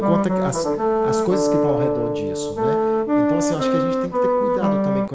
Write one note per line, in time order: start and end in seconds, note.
0.00 0.25 G3
0.28 0.52 F#3
0.52 0.63 E3
0.63 0.76 D3
0.77 1.27 A3
1.27 2.54 D3
2.55 3.05 A3
3.05 3.56 D4
3.57 4.08 C4
4.11 4.59 B3
4.59 5.08 G3